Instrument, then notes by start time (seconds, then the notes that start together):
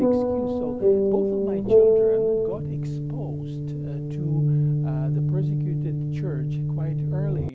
tuba
0.00 B3
0.81 G3
1.68 A3
2.51 D3